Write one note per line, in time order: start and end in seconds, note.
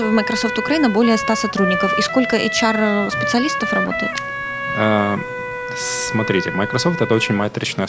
0.00 1.01 B4
1.01 1.53 C#5
1.56 2.07 D5
2.08 3.10 E5
3.10 3.36 D5
3.36 3.60 C#5
3.60 3.86 D5
3.90 4.12 E5
4.12 5.16 C#5
5.16 7.49 B4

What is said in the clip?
в Microsoft Украина более 100 сотрудников. И сколько HR-специалистов работает? Э, смотрите, Microsoft это очень матричная